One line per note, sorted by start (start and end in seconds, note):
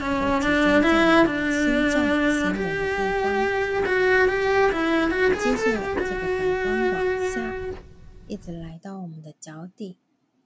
0.00 0.42 C#4
0.42 0.83 D4
0.83 1.25 E4
1.25 2.54 D4
2.55 3.83 G4
3.85 4.28 F#4
4.28 4.71 G4
4.72 5.10 E4
5.10 5.32 F#4
5.33 5.55 G#4
5.56 5.75 A4
5.75 5.97 G4
5.99 7.70 F#4